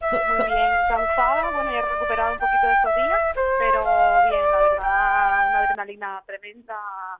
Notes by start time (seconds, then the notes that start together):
0.01 E5
0.49 F5
0.95 E5
1.42 D5
2.39 G5
2.85 E5
3.35 C5
3.84 F5
4.30 D5
4.82 G5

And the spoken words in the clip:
muy bien, cansada. Bueno, ya he recuperado un poquito de estos días, pero bien, la verdad, una adrenalina tremenda